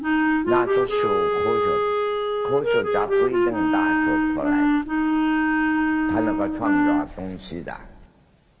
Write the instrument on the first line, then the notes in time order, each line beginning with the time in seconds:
clarinet
0.00 D#4
0.44 F4
0.65 G4
0.87 G#4
2.63 A#4
2.83 G#4
3.07 G4
3.30 F4
3.51 D#4
4.39 D4
4.85 D#4
6.60 D4